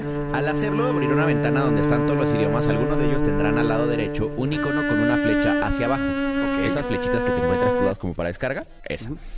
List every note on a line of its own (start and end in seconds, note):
0.00 4.53 D3
4.54 5.64 D4
5.64 6.77 C#4
6.80 7.92 B3